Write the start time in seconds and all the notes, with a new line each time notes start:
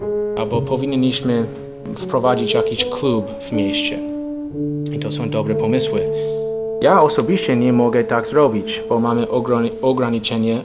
0.00 G#3
0.53 C#3
1.99 F#3
2.23 G#3
2.48 A3
2.77 B3
3.02 C#4
3.51 D4
4.51 D3
5.50 A3